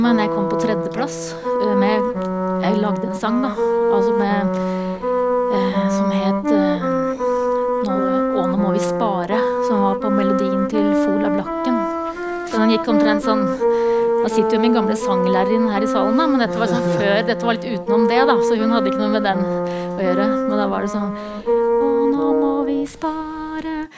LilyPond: \new Staff \with { instrumentName = "bassoon" } { \time 4/4 \tempo 4 = 84 e2 b4 fis4~ | fis8 gis8 ais4 fis4 b4 | g4 d'8 c'8 b4 c'4 | f4 b4 c'4 d'4 |
e'4 f'8 e'8 d'8 c'8 ais4 | a4 b4 c'4 f4~ | f4 ais4 c'4 f4 | c'4 gis4 ais4 dis4 | }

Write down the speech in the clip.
men jeg kom på tredjeplass. Uh, med, jeg lagde en sang, da. Altså med Som het nå, 'Å, nå må vi spare', som var på melodien til Fola Blakken. Så den gikk omtrent sånn Nå sitter jo min gamle sanglærerinne her i salen, da, men dette var, sånn før, dette var litt utenom det. da, Så hun hadde ikke noe med den å gjøre. Men da var det sånn og nå må vi spare